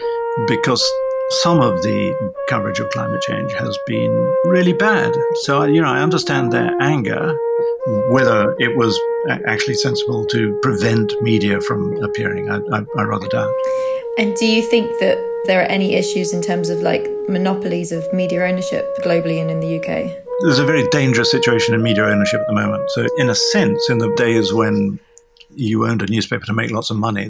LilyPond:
\new Staff \with { instrumentName = "horn" } { \time 4/4 \tempo 4 = 77 ais'4 c''2 cis''4~ | cis''4 c''4 ais'4 gis'8 fis'8 | f'4 ais'4 c''4 ais'4 | gis'1~ |
gis'8 ais'8 c''4 ais'2 | gis'2. cis''4~ | cis''2 b'4 ais'4 | dis''4 cis''8 b'8 ais'2 | }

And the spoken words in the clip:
because some of the coverage of climate change has been really bad. So, you know, I understand their anger, whether it was actually sensible to prevent media from appearing, I, I, I rather doubt. And do you think that there are any issues in terms of like monopolies of media ownership globally and in the UK? There's a very dangerous situation in media ownership at the moment. So, in a sense, in the days when you owned a newspaper to make lots of money.